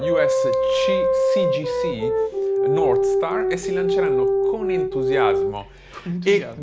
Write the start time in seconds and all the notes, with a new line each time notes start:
0.00 C5
1.63 B4
1.98 A4
2.32 G4
3.27 F#4
3.61 G4
4.57 F#4
4.90 G4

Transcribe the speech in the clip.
USC CGC North Star e si lanceranno con entusiasmo, entusiasmo.